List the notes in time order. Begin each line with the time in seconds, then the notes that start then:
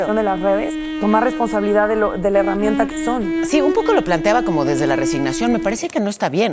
0.00 D#4
2.34 E4
2.59 C#4
2.89 D#4
3.22 E4
3.49 F#4
3.77 D#4
4.08 E4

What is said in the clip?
cuestión de las redes, tomar responsabilidad de, lo- de la herramienta que son. Sí, un poco lo planteaba como desde la resignación. Me parece que no está bien.